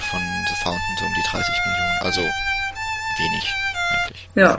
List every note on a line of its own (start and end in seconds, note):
0.00 0.68 G#5
0.71 1.35 A5
1.35 2.03 F5
2.03 2.71 G5
2.75 3.43 A5
3.44 3.74 G5
3.74 4.08 F5